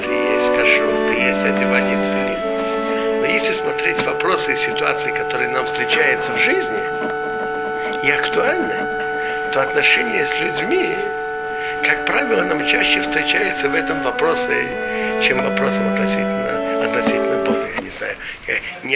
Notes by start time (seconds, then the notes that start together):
0.00 B3 D4 F#4 D5
0.61 A3
1.17 G3 B4 E5
2.38 A3 C#4 A4
3.52 D3 D4 F#5
11.79 D4
13.55 C#4
14.10 B3 B4
14.72 A3
15.30 G3 E5
16.48 A3 C#4 A4
17.08 G4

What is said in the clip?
есть кашрут, есть одевание тфилин. Но если смотреть вопросы и ситуации, которые нам встречаются в жизни, и актуальны, то отношения с людьми как правило, нам чаще встречается в этом вопросе, чем вопросом относительно, относительно Бога. Я не знаю, не